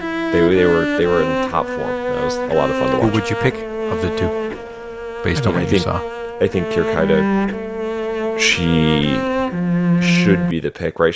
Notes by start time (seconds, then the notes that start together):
0.00 E4
0.54 D4
1.02 C4
1.50 B3
2.52 C4
3.04 A#3
3.50 A3
4.53 A#3
6.52 A3
6.98 G3
7.51 A3
8.53 A#3
9.04 C4
9.51 F3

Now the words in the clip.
they they were they were in top form. That was a lot of fun to watch. Who would you pick of the two, based I mean, on what I you think, saw? I think Kirkeeide, she should be the pick, right?